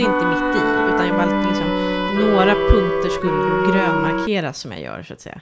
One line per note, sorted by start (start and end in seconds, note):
0.00 0.53 B3
0.00 2.12 D4
0.00 1.06 F#4
0.00 2.15 B4
0.54 1.08 A3
1.06 1.61 G3
1.06 3.20 B4
1.62 2.13 F#3
2.12 3.20 E3
2.12 3.19 G4
2.12 4.27 C#5
3.19 4.27 F#3
3.19 3.73 F#4
3.19 4.27 A#4
3.75 4.27 E4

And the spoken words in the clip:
inte mitt i, utan jag alltid liksom, några punkter skulle då grönmarkeras som jag gör så att säga.